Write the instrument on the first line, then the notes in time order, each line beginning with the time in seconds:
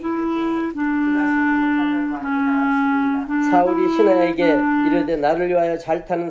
clarinet
0.00 E4
0.74 D4
2.20 C#4
3.26 D4
3.63 E4
4.36 D4